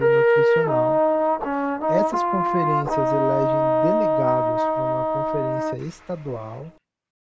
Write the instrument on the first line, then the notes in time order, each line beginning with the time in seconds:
trombone
0.00 A#4
0.67 D#4
1.44 C#4
1.80 D#4
2.12 F4
2.89 D#4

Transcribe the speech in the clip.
e nutricional. Essas conferências elegem delegados para uma conferência estadual